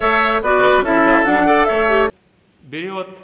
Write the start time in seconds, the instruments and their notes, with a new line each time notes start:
0.00 bassoon A3, clarinet A4, oboe C#5, flute E5
0.42 bassoon B3, clarinet F#4, oboe B4, flute D5
0.81 bassoon C#4, clarinet E4, oboe A4, flute E5
1.24 clarinet D4, bassoon D4, flute F#5
1.46 clarinet A4, oboe D5
1.64 bassoon A3, oboe C#5, flute E5
1.88 clarinet G4